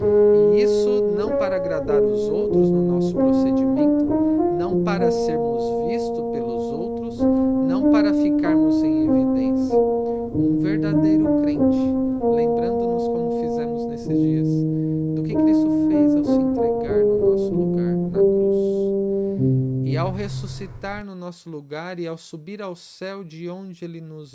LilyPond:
\new Staff \with { instrumentName = "tuba" } { \time 4/4 \tempo 4 = 96 gis2 cis'4 gis4 | f4 c'4 d'8 dis'8 f'8 f8 | ais2.~ ais8 c'8~ | c'8 d'4 dis'4 c'4 ais8~ |
ais8 dis4 dis'8 d'8 c'4 ais8~ | ais2~ ais8 dis4.~ | dis8 dis'4 d'8 c'8 ais8 gis8 g8 | f4 g2 c4 | }